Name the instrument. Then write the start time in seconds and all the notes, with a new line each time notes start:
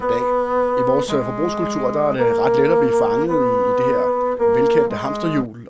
bassoon
0.00 B3
1.08 G#3
2.18 A#3
3.27 B3
4.38 A#3
4.88 G#3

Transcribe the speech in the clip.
dag i vores øh, forbrugskultur, der er det ret let at blive fanget i, i det her velkendte hamsterhjul